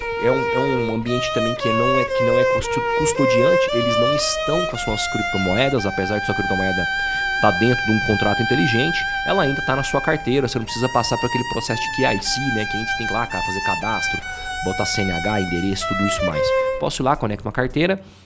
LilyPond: \new Staff \with { instrumentName = "violin" } { \time 4/4 \tempo 4 = 114 ais'2 dis''4 cis''4 | c''4 ais'4 c''4 d''4 | dis''4 f''2 g''4~ | g''1~ |
g''1~ | g''16 ais''2 a''4 g''8.~ | g''4~ g''16 a''4 g''8. fis''4~ | fis''2 e''8. d''16 c''4 | }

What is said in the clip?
é um, é um ambiente também que não é, que não é custodiante, eles não estão com as suas criptomoedas, apesar de sua criptomoeda estar tá dentro de um contrato inteligente, ela ainda está na sua carteira, você não precisa passar por aquele processo de KIC, né, que a gente tem que lá fazer cadastro, botar CNH, endereço, tudo isso mais. Posso ir lá, conecto uma carteira,